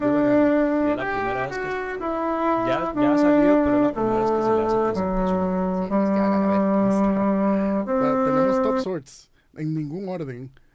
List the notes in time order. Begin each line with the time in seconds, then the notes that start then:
0.00 D4
0.98 G4
1.49 F#4
1.99 E4
2.94 D4
3.95 A3
4.94 F#3
5.89 G3
7.85 C4